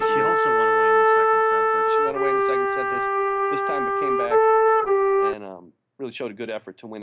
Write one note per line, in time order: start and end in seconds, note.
0.00 2.13 A4
2.14 4.28 G4
4.30 4.83 A4
4.86 5.33 G4